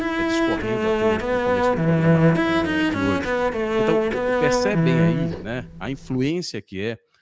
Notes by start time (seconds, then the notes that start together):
0.00 E4
0.61 A3
1.20 B3
1.77 E3
2.35 E4
2.65 D#4
2.93 C#4
3.24 B3
3.52 A3
4.13 B3
4.72 E3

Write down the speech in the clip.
é, discorrendo aqui no, no, começo do programa é, de hoje. Então, percebem aí né, a influência que é